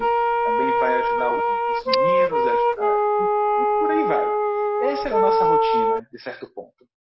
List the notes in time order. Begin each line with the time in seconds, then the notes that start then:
0.00 A#4
1.85 C5
2.29 A#4
2.76 G#4
5.09 A4